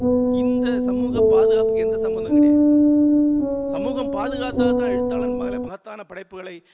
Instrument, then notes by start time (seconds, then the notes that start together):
tuba
0.00 B3
1.15 A3
2.28 D4
3.39 C#4
4.55 B3